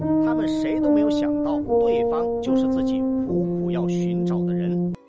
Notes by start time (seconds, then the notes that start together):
0.00 D#4
0.80 D4
1.67 A#3
2.45 C4
3.28 F3